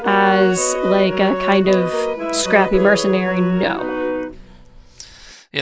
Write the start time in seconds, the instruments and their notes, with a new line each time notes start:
0.00 bassoon A#3, clarinet F#4 F#5, violin C#5
0.54 bassoon B3, clarinet D#5
0.81 violin B4
1.06 bassoon F#3, violin A#4, clarinet C#5
1.36 violin C#5
1.62 bassoon B3, violin B4, clarinet D#5
1.90 bassoon A#3
2.16 bassoon G#3, clarinet E4 E5
2.43 bassoon F#3, clarinet F#4 D#5
2.69 bassoon E3, clarinet G#4 C#5
3.25 bassoon F#3, clarinet F#4
3.52 violin A#4
3.65 clarinet E4
3.75 bassoon B2, clarinet D#4 B4, violin F#4